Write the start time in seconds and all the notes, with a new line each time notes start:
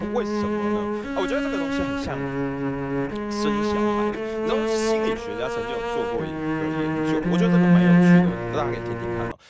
0.00 G#3
1.03 C#4
2.06 C#3
3.10 G#3
4.15 A3
5.16 A#3
6.19 D#3
7.24 F3
8.27 A#2